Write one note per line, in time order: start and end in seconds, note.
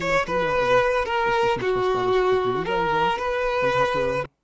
0.00 0.26 C#5
0.26 1.05 B4
1.05 1.58 A#4
1.61 2.65 F#4
2.65 3.18 A#4
3.18 4.24 B4